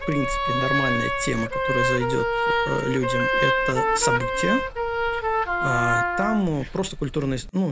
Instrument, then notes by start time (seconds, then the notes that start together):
oboe
0.00 C#5
1.50 C5
1.99 A#4
3.02 C5
3.75 A4
4.00 A#4
4.19 C5
4.75 A#4
5.22 A4
5.46 F4